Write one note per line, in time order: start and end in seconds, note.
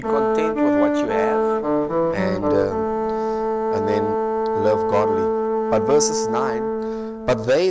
0.02 0.54 A3
0.54 1.07 D4
1.07 1.61 A3
1.61 1.87 D3
1.87 2.14 E3
2.16 2.40 F#3
2.40 2.67 D3
2.69 7.47 A3